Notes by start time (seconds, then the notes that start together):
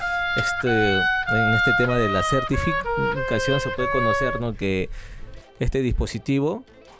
0.00 F5
0.65 F#5
1.26 F5
1.88 D#5
2.52 C#5
2.84 A#4
3.15 C5
3.77 C#5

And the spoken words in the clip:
este, en este tema de la certificación, se puede conocer, ¿no? Que este dispositivo